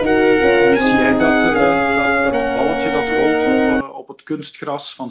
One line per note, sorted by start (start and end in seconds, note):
0.00 0.38 D#4
0.00 0.39 F#4
0.00 0.81 A#4
0.00 0.74 F#5
0.39 0.77 C#4
0.39 0.77 F4
0.74 1.53 C4
0.74 1.12 G#5
0.81 1.52 D#4
0.81 2.32 G#4
1.19 1.55 F#5
1.52 3.04 C#4
1.52 2.31 C#4
1.52 2.31 F5
2.31 3.45 A#3
2.31 3.81 A#4
2.31 3.81 F#5
3.07 3.81 D#4
3.45 3.81 C4